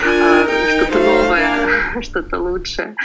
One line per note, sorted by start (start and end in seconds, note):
0.00 0.45 D4
0.00 0.45 F4
0.00 0.88 A#4
0.00 0.47 G#5
0.45 1.33 D#4
0.45 0.90 D#4
0.45 0.90 G5
0.88 1.34 A3
0.88 1.32 C5
0.88 1.78 F5
1.35 1.79 A#3
1.35 1.79 D4
1.35 1.80 A#4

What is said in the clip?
э, что-то новое, что-то лучшее.